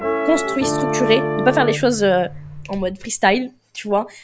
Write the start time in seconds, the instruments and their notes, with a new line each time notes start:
0.00 tuba A3, trombone C#4, horn E4, trumpet E5
0.33 horn F4
0.43 horn G4
0.58 tuba D3, trombone A3, horn F4, trumpet D5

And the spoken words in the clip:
construit, structuré, de pas faire les choses euh, en mode freestyle, tu vois.